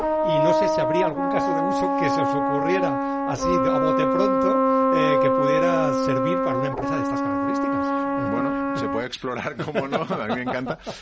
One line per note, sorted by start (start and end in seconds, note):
0.00 1.12 D#4
1.12 3.38 C#4
3.38 6.77 C4
6.78 9.04 C#4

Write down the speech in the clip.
y no sé si habría algún caso de uso que se os ocurriera así de- a bote pronto eh, que pudiera servir para una empresa de estas características. Eh, Bueno, se puede explorar, como no, a mí me encanta.